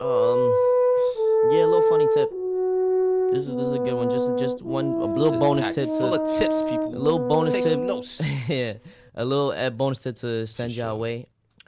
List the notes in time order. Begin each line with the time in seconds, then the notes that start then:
0.00 B4
1.15 A4
2.31 F#4
3.45 B3
4.64 E4
5.77 D#4
6.91 B3